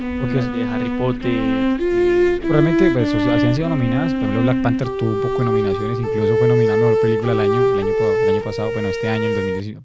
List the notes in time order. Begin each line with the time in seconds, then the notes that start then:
0.00 B3
1.21 C4
1.79 F4
2.43 E4
2.97 D4
3.62 C4
4.83 G4
6.03 A4
7.23 G4
7.81 A4
8.41 A#4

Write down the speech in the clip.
Porque las de Harry Potter. eh, Realmente, pues, o sea, así han sido nominadas. Por ejemplo, Black Panther tuvo un poco de nominaciones. Incluso fue nominada a Mejor Película el año, el año, el año pasado. Bueno, este año, el 2019.